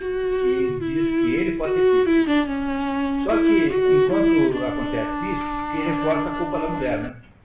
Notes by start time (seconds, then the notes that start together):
0.00 F#4
0.80 E4
1.64 F#4
2.05 E4
2.26 D4
2.45 C#4
3.30 E4
3.70 F#4
4.10 E4
4.53 D4